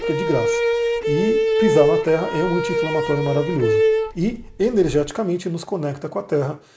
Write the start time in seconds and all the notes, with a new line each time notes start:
0.00 A#4
1.02 A4
2.06 A#4
3.60 A4